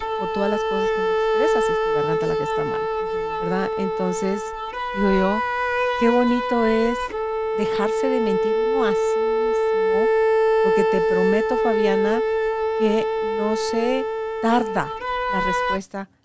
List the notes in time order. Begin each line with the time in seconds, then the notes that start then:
0.00 A4
4.72 B4
7.11 A4
15.00 B4